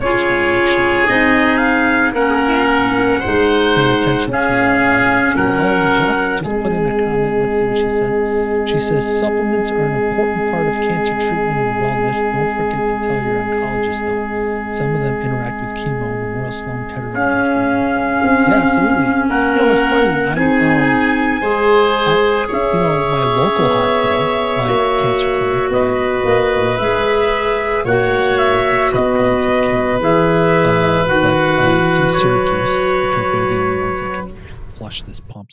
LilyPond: <<
  \new Staff \with { instrumentName = "trumpet" } { \time 4/4 \tempo 4 = 56 cis''4 dis''8 f''8 fis''2 | f''4 fis''4 dis''2~ | dis''1~ | dis''1 |
f''2 fis''4 gis''4~ | gis''4 e''2. | dis''4 e''4 fis''8 e''8 dis''4 | e''4 fis''4 cis''2 | }
  \new Staff \with { instrumentName = "oboe" } { \time 4/4 gis'2 ais'4 c''4 | gis'4 ais'4 gis'2~ | gis'1~ | gis'1~ |
gis'2 ais'4 gis'4 | c''4 cis''2. | b'2 cis''4 b'4~ | b'1 | }
  \new Staff \with { instrumentName = "clarinet" } { \time 4/4 f'4 dis'4 cis'4 dis'4 | cis'2 c'2~ | c'1~ | c'1 |
cis'2. dis'4 | gis'2. fis'4~ | fis'4 gis'4 fis'2 | gis'4 fis'2. | }
  \new Staff \with { instrumentName = "tuba" } { \time 4/4 cis'4 c'4 ais4 gis4 | cis'4 fis4 gis2~ | gis1~ | gis1 |
cis'4 c'4 ais4 c'4 | gis4 cis'4 b4 ais4 | b8 ais8 gis4 ais4 b4 | e4 dis8 e8 fis2 | }
>>